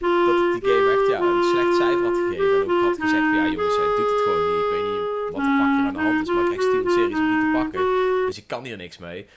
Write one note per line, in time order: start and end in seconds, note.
0.01 0.60 F4
0.61 1.17 G4
1.17 2.36 F4
2.36 2.66 G4
2.66 2.95 F4
2.98 3.55 D#4
3.55 5.33 G#4
5.34 5.93 C#4
5.94 6.24 D#4
6.25 6.55 F4
6.55 6.83 F#4
6.83 7.09 F4
7.09 7.68 D#4
7.73 8.32 F#4